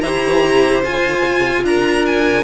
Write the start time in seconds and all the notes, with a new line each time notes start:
0.00 E4 G4 C5 A#5
0.84 F4 G#5
1.63 D4 A#4 A#5
2.05 G#5